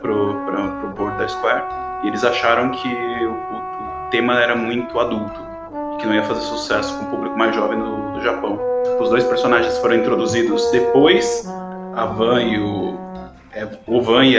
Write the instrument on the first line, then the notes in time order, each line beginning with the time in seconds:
trombone
0.00 C#4
0.97 F#4
4.76 E4
5.71 D4
6.66 C#4
8.54 B3
10.48 A#3
11.43 F#3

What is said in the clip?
para o board da Square e eles acharam que o, o, o, tema era muito adulto e que não ia fazer sucesso com o público mais jovem do, do Japão. Os dois personagens foram introduzidos depois, a Van e o, é, o Van e